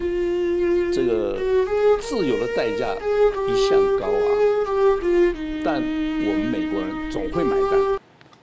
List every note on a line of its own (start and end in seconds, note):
0.00 1.33 F4
1.36 1.66 F#4
1.66 1.99 G#4
2.02 3.00 A#4
3.00 3.33 G#4
3.34 4.01 G4
4.02 4.65 G#4
4.65 4.98 G4
5.02 5.33 F4
5.33 7.32 D#4
7.32 7.98 G4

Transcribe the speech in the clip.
：“这个自由的代价一向高昂，但我们美国人总会买单。”